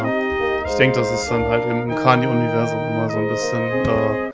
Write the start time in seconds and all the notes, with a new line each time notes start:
0.00 C4 D#4 G4 D#5
0.39 A#3
0.63 G#3 C5 F5
1.26 A#3 D4 A#4
1.86 D#3 D#4 G5
3.08 G#3 C5 D#5
3.40 A#3
3.69 C4 G#4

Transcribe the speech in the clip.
Ja. Ich denke, das ist dann halt im Kanye-Universum immer so 'n bisschen äh,